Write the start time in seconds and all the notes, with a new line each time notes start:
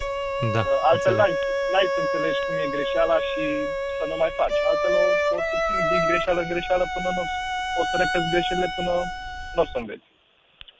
0.00 C#5
4.49 D5
5.37 E5
6.28 F#5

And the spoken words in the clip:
Da, Uh, Altfel înțeleg. n-ai, n-ai să înțelegi cum e greșeala și să nu mai faci. Altfel o, o să țin din greșeală în greșeală până nu o să repeți greșelile până nu o să înveți.